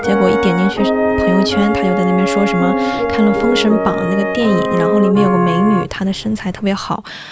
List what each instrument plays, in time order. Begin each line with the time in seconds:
0.00 tuba A#3, trombone C#4, horn A#4, trumpet F#5
0.73 tuba C4, trombone D#4, horn G#4, trumpet D#5
1.47 trombone C#4, tuba C#4, trumpet F5
2.57 tuba C4
2.94 tuba A#3, horn A#4
3.34 tuba G#3
3.68 tuba F#3, trumpet D#5
4.41 tuba G#3, trombone C4, horn G#4
5.14 tuba C#3, trombone F4, trumpet C#5